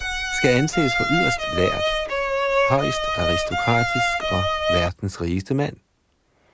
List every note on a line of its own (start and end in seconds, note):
0.00 0.69 F#5
0.72 1.38 F5
1.38 2.08 D#5
2.09 2.78 C#5
2.78 3.48 D#5
3.51 4.20 F5
4.20 4.88 D#5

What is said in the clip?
skal anses for yderst lært, højst aristokratisk og verdens rigeste mand.